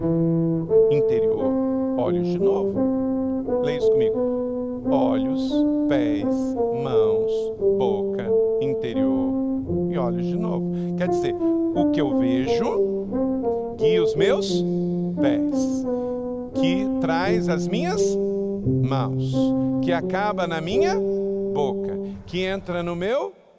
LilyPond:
\new Staff \with { instrumentName = "tuba" } { \time 4/4 \tempo 4 = 87 e4 a4 c'4 f8 g8 | c'4 b8 a8 b4 c'4 | d'4 c'8 ais8 a4 g4 | a4 c'4 f2 |
f'8 e'8 d'8 c'8 ais8 g8 c'8 ais8 | a8 g8 f4 d'8 c'8 b4 | c'4 f4 g4 c4 | c'4 fis4 g2 | }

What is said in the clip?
interior, olhos de novo. Leia isso comigo. Olhos, pés, mãos, boca, interior e olhos de novo. Quer dizer, o que eu vejo guia os meus pés que traz as minhas mãos, que acaba na minha boca, que entra no meu